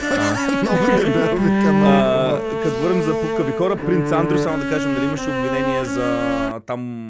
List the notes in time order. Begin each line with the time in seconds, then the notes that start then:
0.00 D4
0.34 C#4
0.66 B3
1.02 A3
1.37 G3
2.04 A3
3.81 D3
4.48 C#4
5.16 C4
5.85 C#4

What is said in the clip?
Много дебел, вика, много като говорим за пукави хора, принц Андрю, само да кажем, нали имаше обвинение за там